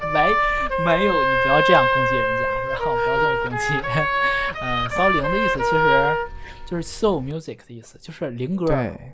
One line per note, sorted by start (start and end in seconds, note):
0.00 0.69 D5
0.69 2.79 C5
2.79 3.49 A#4
3.51 3.82 G#4
3.82 4.52 C#5
4.54 4.89 D#5
4.90 5.22 D5
5.22 5.57 C5
5.58 6.28 A#4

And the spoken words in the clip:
没没有，你不要这样攻击人家是吧？不要这么攻击。呃，骚灵的意思其实 就是 soul music 的意思，就是灵歌，对，